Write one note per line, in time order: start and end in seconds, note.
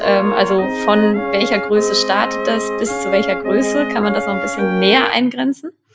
0.00 0.60 A#3
0.00 0.57 F4
0.00 0.57 A#4
0.00 0.57 C#5
0.57 1.15 C4
0.57 1.15 D#4
0.57 4.57 G#4
0.57 1.13 D#5
1.13 1.72 C#4
1.13 1.69 C#4
1.13 1.70 F5
1.69 2.83 G#3
1.69 2.85 C4
1.69 2.85 D#5
2.85 3.42 C#4
2.85 3.43 C#4
2.85 3.42 F5
3.42 3.99 G#3
3.42 4.00 C4
3.42 4.00 D#5
4.01 5.13 C#4
4.01 4.57 C#4
4.01 4.58 F5
4.57 5.13 A#3
4.57 5.13 A#4
4.57 5.13 G5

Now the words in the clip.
Ähm, also von welcher Größe startet das bis zu welcher Größe? Kann man das noch ein bisschen näher eingrenzen?